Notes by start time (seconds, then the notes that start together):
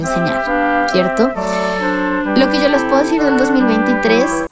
0.00 C4 G4 E5
0.43 B3 D4 F5
0.88 C4 E5
1.32 F#3 A3 A4 D5
1.79 D4 C5
2.24 G3 G4 B4
2.68 C3 E4 A4
3.16 D3 D4 F#4
3.58 G3 G4 B4
4.03 F#3 E4 C#5
4.28 E3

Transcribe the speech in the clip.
enseñar, ¿cierto? Lo que yo les puedo decir del 2023